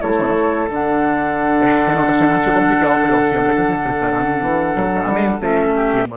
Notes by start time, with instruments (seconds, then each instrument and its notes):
0.00 bassoon A3, clarinet E4, oboe A4, flute C#5
0.68 bassoon D3, clarinet D4, flute F#5
4.41 bassoon E3
4.75 bassoon F#3
5.05 bassoon G3
5.40 bassoon A3, clarinet C#4, flute E5
5.75 oboe G4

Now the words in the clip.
personas eh, en ocasiones ha sido complicado, pero siempre que se expresaran educadamente, siguiendo